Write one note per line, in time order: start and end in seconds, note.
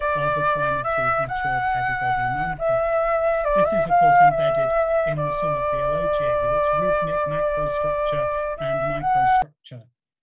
0.00 0.83 D5
0.83 1.26 E5
1.28 2.56 F#5
2.58 3.44 E5
3.44 3.64 D5
3.64 3.86 E5
3.88 4.30 F5
4.30 5.15 E5
5.16 8.57 D5
8.57 8.99 E5
9.00 9.42 F#5